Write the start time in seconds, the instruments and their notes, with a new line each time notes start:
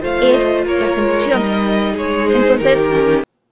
0.00 cello A3, viola F4, violin C5 F5
0.30 violin D#5
0.65 cello A#3, violin A#4 C#5
0.97 cello G#3
1.30 cello G3, viola D#4, violin D#5
1.92 cello G#3, violin G#4 C#5
2.28 violin C5
2.57 cello D#3, violin G4 A#4
2.91 viola C#4